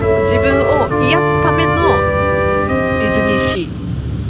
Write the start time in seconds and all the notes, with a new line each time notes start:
0.00 A3 E4 C#5 E5
0.49 G4
0.87 D3 F4 A4 D5
1.79 G3 G4 B4
2.66 C4 C5 D#5